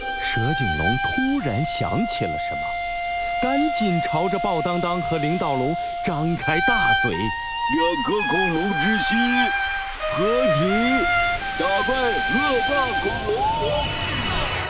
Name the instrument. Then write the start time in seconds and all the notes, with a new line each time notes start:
violin
0.00 G5
1.39 F5
6.40 G5
7.11 A#5
8.18 G#5
8.53 G5
9.99 D#5
10.67 F5
11.39 G5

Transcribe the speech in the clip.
蛇颈龙突然想起了什么。赶紧朝着鲍当当和林道龙张开大嘴，两颗恐龙之心合体，打败恶霸恐